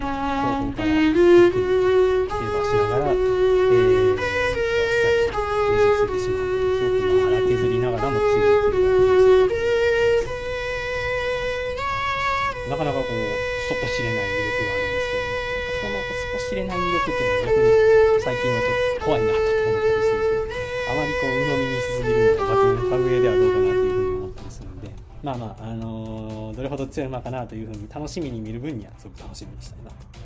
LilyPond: \new Staff \with { instrumentName = "viola" } { \time 4/4 \tempo 4 = 79 cis'4 dis'8 f'8 fis'4 gis'4 | fis'4. b'8 ais'4 gis'4 | fis'2~ fis'8 gis'4 fis'8~ | fis'8 ais'4 b'2 cis''8~ |
cis''8 b'2.~ b'8~ | b'2 cis''8 b'8 a'4 | b'4 a'2 b'4~ | b'4 a'8 g'8 fis'2 | }